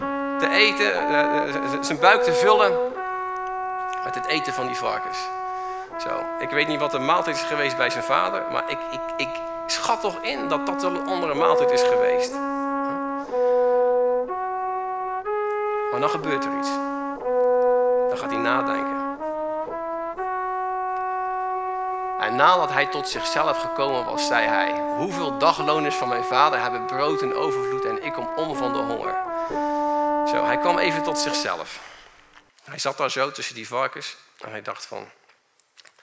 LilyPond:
\new Staff \with { instrumentName = "trombone" } { \time 4/4 \tempo 4 = 61 cis'4 d'8 cis'8 b4 fis'4~ | fis'2 e'2~ | e'2~ e'8 cis'4 b8~ | b8 cis'4 b4 fis'4 gis'8~ |
gis'8 cis'4 b4 cis'4 dis'8 | e'8 fis'2. e'8~ | e'8 d'4 cis'8 fis'4. g'8~ | g'8 e'8 cis'8 fis'16 e'16 d'2 | }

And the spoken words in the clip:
te eten, eh, eh, zijn buik te vullen met het eten van die varkens. Zo, ik weet niet wat de maaltijd is geweest bij zijn vader, maar ik, ik, ik schat toch in dat dat wel een andere maaltijd is geweest. Maar dan gebeurt er iets. Dan gaat hij nadenken. En nadat hij tot zichzelf gekomen was, zei hij: Hoeveel dagloners van mijn vader hebben brood en overvloed en ik kom om van de honger? Zo, hij kwam even tot zichzelf. Hij zat daar zo tussen die varkens en hij dacht van,